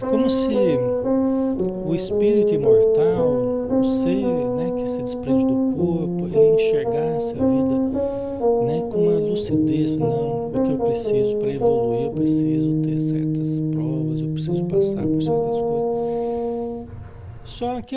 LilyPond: \new Staff \with { instrumentName = "tuba" } { \time 4/4 \tempo 4 = 114 c'4 b4 c'4 fis4 | gis4 a4 b4 c'4 | b2 c'4 f4 | a4 ais4 c'4 cis'4 |
ais4 gis4 dis4 ais4 | c'8 ais8 gis4 ais4 dis4~ | dis2.~ dis8 f8 | g8 dis8 ais2. | }